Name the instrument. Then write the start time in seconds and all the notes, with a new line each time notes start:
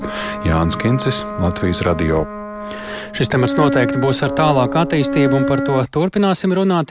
bassoon
0.00 G#3
3.33 C#4
4.20 C#3
4.98 C#4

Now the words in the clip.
Jānis Kincis, Latvijas Radio. Šis temats noteikti būs ar tālāku attīstību, un par to turpināsim runāt.